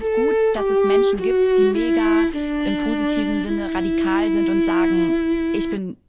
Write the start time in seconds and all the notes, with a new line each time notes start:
0.00 A4
0.56 G4
1.19 F#4
1.74 E4
2.32 D4
3.47 E4